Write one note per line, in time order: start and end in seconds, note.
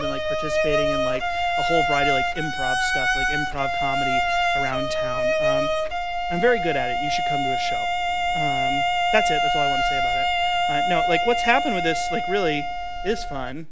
0.00 1.18 D#5
1.19 2.34 F5
2.34 3.52 F#5
3.57 4.72 F5
4.72 5.89 D#5
5.90 13.52 F5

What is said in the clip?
been, like, participating in, like, a whole variety of, like, improv stuff, like improv comedy around town. Um, I'm very good at it. You should come to a show. Um, that's it. That's all I want to say about it. Uh, no, like, what's happened with this, like, really is fun.